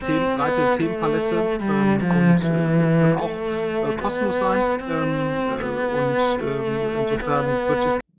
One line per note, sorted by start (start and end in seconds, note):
0.00 0.40 C4
0.40 0.80 B3
0.80 1.60 A3
1.60 2.00 G3
2.00 2.40 F3
2.42 3.19 E3
3.19 3.99 A3
4.00 4.79 B3
4.79 5.59 C4
5.61 6.39 B3
6.39 7.19 A3
7.20 8.00 B3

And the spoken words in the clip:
Themen, breite Themenpalette ähm, und äh, wird auch äh, kostenlos sein. Ähm, äh, und ähm, insofern wird